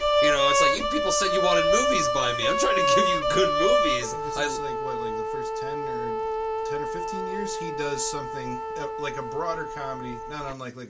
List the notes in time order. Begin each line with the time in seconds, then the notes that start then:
0.00 D5
0.36 C#5
0.79 D5
2.41 C#5
3.21 D5
4.01 A4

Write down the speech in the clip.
You know, it's like you people said you wanted movies by me. I'm trying to give you good movies. I I- like what, like the first ten or ten or fifteen years, he does something uh, like a broader comedy, not unlike like